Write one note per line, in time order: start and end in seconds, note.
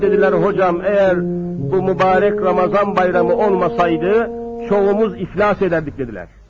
0.00 0.52 G#3
0.52 1.04 F#3
1.05 1.57 F3
1.57 2.08 C#3
2.08 3.12 G#3
3.12 5.19 A#3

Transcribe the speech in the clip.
dediler hocam eğer bu mübarek Ramazan bayramı olmasaydı çoğumuz iflas ederdik dediler.